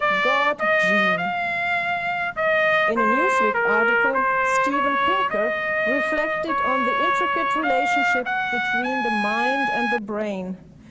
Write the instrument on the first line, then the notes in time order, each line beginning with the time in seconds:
trumpet
0.00 D5
0.59 D#5
1.17 F5
2.36 D#5
2.95 C5
3.53 A#4
4.14 C5
4.70 C#5
5.29 D#5
6.47 C#5
7.63 F5
8.25 F#5
8.83 G#5